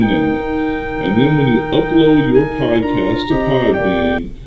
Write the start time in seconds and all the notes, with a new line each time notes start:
0.00 D#4 A#4 G5
0.95 D#3
1.89 D#4
2.33 G#5
2.80 D4 F4 A#5
3.27 C4 G4 D#5
3.73 A#3 D5 G5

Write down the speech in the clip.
name it. And then when you upload your podcast to Podbean,